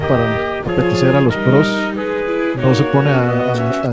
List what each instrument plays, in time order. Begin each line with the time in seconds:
0.00 double bass D#3, viola A#3, trumpet G4, clarinet D#5
0.64 double bass F3, viola F4, trumpet G#4, clarinet C#5
1.29 double bass G3, viola D#4, trumpet A#4, clarinet D#5
1.95 double bass G#3, trumpet G#4, clarinet B4
2.26 viola E4
2.56 double bass A#3, viola D#4, trumpet F#4, clarinet C#5
2.91 viola C#4
3.23 viola B3, double bass B3, clarinet D#5
3.56 viola C#4, clarinet E5